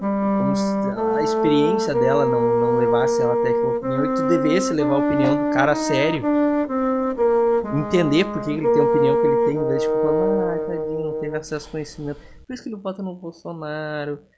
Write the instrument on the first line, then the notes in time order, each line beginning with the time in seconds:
bassoon
0.00 G3
0.94 A3
1.92 A#3
3.81 C4
4.77 D4
5.70 D#4
6.21 D4
6.67 C4
7.16 A#3
7.62 G#3
8.61 A#3
9.52 D#3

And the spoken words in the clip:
como se a experiência dela não, não levasse ela até aquela opinião e tu devesse levar a opinião do cara a sério entender por que ele tem a opinião que ele tem, em vez de ficar falando, ah, tadinho, não teve acesso ao conhecimento. Por isso que ele vota no Bolsonaro.